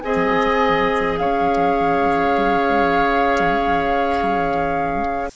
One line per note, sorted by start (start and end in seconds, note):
0.00 1.17 C4
0.00 5.29 G#4
0.00 1.18 D#5
0.00 1.14 G#5
1.17 5.29 C#4
1.17 5.29 C#5
1.17 5.29 F5